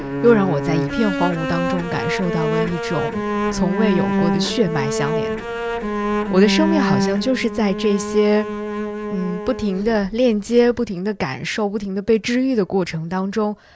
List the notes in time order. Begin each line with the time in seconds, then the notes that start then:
0.00 C#3
0.89 C#4
1.34 C4
1.80 A#3
2.23 A3
2.68 A#3
3.13 G#3
3.54 G3
4.49 A3
5.39 A#3
5.81 G#3
6.26 G3
7.17 G#3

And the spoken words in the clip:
又让我在一片荒芜当中感受到了一种从未有过的血脉相连。我的生命好像就是在这些，嗯，不停的链接、不停的感受、不停的被治愈的过程当中，